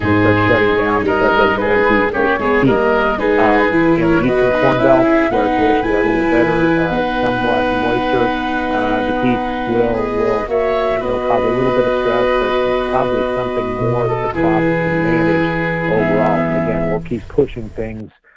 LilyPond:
<<
  \new Staff \with { instrumentName = "flute" } { \time 4/4 \tempo 4 = 113 c''4. cis''8 dis''4 b'4 | cis''4 dis''4 b'4. cis''8 | dis''4 e''4 fis''4 gis''4~ | gis''4 fis''2.~ |
fis''2~ fis''8. dis''4 e''16~ | e''8. dis''2.~ dis''16~ | dis''2. b'4~ | b'2 e''2 | }
  \new Staff \with { instrumentName = "oboe" } { \time 4/4 gis'2 ais'4 gis'4 | g'8 gis'8 ais'4 gis'4. ais'8 | b'4. gis'8 b'2~ | b'1~ |
b'2.~ b'8. cis''16~ | cis''8. b'2.~ b'16~ | b'2~ b'8 a'8 gis'4~ | gis'1 | }
  \new Staff \with { instrumentName = "viola" } { \time 4/4 dis'1 | cis'8 b8 ais4 dis'4 e'4 | fis'8 dis'8 e'4 dis'4 e'4~ | e'4 dis'2.~ |
dis'2~ dis'8. gis'4 fis'16~ | fis'1~ | fis'2. e'4~ | e'2 b2 | }
  \new Staff \with { instrumentName = "tuba" } { \time 4/4 gis,4 gis4 g4 gis4 | ais8 gis8 g4 gis4 e4 | b4 cis'4 b8 a8 gis8 fis8 | e4 b2.~ |
b2.~ b8. ais16~ | ais8. b2.~ b16~ | b2 b,4 e4~ | e1 | }
>>